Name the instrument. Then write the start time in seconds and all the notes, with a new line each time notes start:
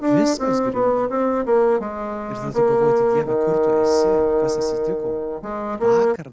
bassoon
0.00 D4
0.38 C4
0.72 B3
1.09 C4
1.45 A#3
1.79 G#3
2.53 A#3
3.24 D#3
5.42 G#3
5.79 A#3